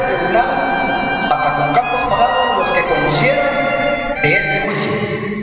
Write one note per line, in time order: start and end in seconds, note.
0.00 1.81 G5
1.81 2.07 G#5
2.09 2.59 A#5
2.59 2.85 G#5
2.86 3.12 G5
3.13 4.14 F5
4.14 4.66 G5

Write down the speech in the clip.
tribunal hasta con campos pagados los que conocieran de este juicio,